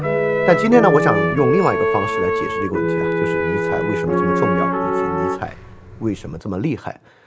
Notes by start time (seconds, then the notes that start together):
0.00 G#3 E4 B4 E5
0.66 E3 G#4 D5
1.35 A3 A4 C#5
2.68 E3 G#4 B4
4.06 F3 C#4 C#5
4.72 F#3 F#4 A4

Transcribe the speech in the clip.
但今天呢，我想用另外一个方式来解释这个问题啊，就是尼采为什么这么重要，以及尼采为什么这么厉害。